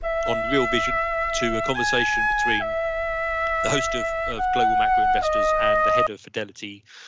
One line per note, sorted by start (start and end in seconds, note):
0.02 1.74 E5
1.74 2.60 G#5
2.60 4.34 E5
4.36 5.22 F#5
5.22 6.07 D#5